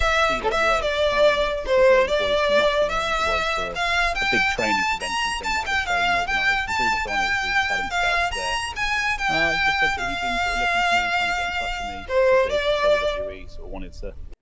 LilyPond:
\new Staff \with { instrumentName = "violin" } { \time 4/4 \tempo 4 = 144 e''4 a'16 e''8. d''2 | c''4 d''2 e''4~ | e''4 f''4 g''4 a''4 | ais''4 a''8 g''8 f''4 g''4 |
a''4 g''2 f''4 | ais''4 gis''4 g''2 | f''1~ | f''4 c''4 d''2 | }